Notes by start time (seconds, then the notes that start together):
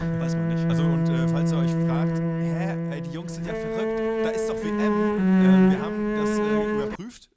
0.00 E3
3.47 A3
4.61 G#3
5.17 F#3
5.76 G#3